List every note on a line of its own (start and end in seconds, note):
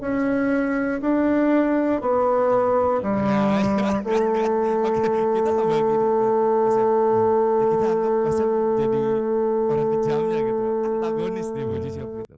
0.00 1.00 C#4
1.01 2.01 D4
2.01 3.01 B3
3.02 4.02 G3
4.03 12.25 A3